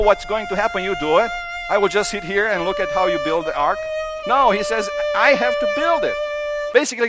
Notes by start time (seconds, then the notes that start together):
0.02 F5
2.54 D5
3.39 D#5
4.22 D5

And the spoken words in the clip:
what's going to happen, you do it. I will just sit here and look at how you build the ark. No, he says, I have to build it. Basically,